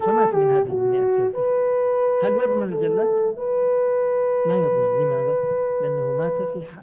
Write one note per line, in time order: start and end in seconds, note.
0.00 0.32 A4
0.32 0.66 G4
0.68 1.33 F#4
1.33 2.68 B4
2.70 3.36 A4
3.36 6.74 B4